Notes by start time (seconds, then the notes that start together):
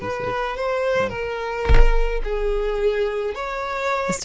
0.00 B4
0.56 C5
1.09 A#4
2.24 G#4
3.34 C#5